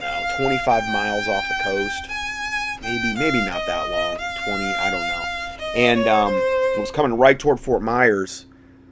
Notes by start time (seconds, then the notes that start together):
0.00 F5
0.68 G5
2.08 G#5
2.82 G5
3.15 F5
3.51 D#5
4.18 F5
5.58 D#5
5.94 C#5
6.25 C5